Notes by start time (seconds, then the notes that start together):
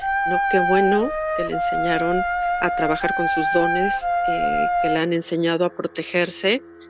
0.00 G5
0.98 D#5
1.50 F5
3.00 G5
4.00 F5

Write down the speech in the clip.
¿No? Qué bueno que le enseñaron a trabajar con sus dones, eh, que le han enseñado a protegerse